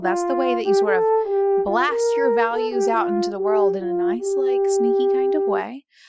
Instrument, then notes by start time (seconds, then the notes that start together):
horn
0.02 F4
0.64 G4
0.84 A4
1.25 G4
1.67 F4
1.88 A#4
2.51 A4
2.71 G4
2.92 F4
3.35 G4
3.79 F4
4.18 G4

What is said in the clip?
That's the way that you sort of blast your values out into the world in a nice, like sneaky kind of way,